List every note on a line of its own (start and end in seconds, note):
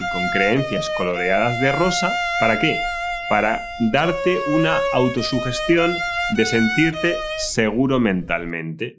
0.00 0.55 F5
0.55 1.13 D#5
1.13 4.01 F5
4.01 5.17 C#5
5.17 5.75 D#5
5.77 6.34 F5
6.34 6.92 F#5
6.92 7.50 D#5